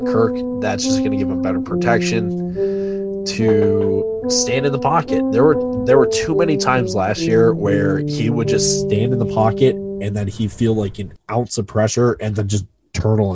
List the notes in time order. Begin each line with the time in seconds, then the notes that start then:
0.00 B3
0.83 C4
1.69 F3
2.54 G3
3.39 A3
4.22 B3
5.07 C4
5.50 B3
5.88 A3
6.30 G3
6.75 F#3
7.16 E3
7.64 D3
8.43 G3